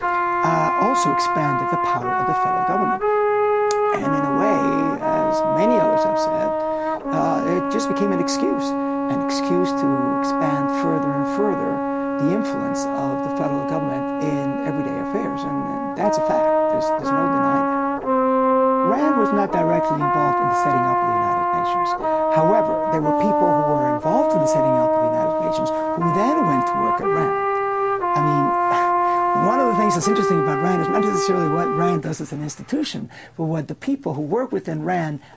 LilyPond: \new Staff \with { instrumentName = "trombone" } { \time 4/4 \tempo 4 = 60 f'2 fis'4 gis'4 | cis'4 dis'2 cis'4~ | cis'1~ | cis'1 |
dis'4 cis'4 c'4 cis'8 dis'8 | f'2 dis'4 d'4 | dis'2 f'4 g'4 | f'2 g'2 | }